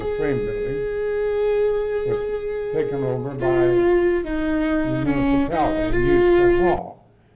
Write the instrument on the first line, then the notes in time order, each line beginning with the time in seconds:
viola
0.00 G#4
3.40 F4
4.24 D#4
5.05 C#4
5.52 D#4
5.92 F4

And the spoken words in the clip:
a frame building, was taken over by the municipality and used for a hall,